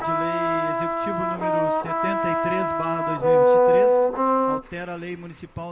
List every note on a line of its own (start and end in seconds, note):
0.00 1.38 E4
1.39 1.85 D#4
1.86 3.20 E4
3.20 4.12 B3
4.16 4.62 C4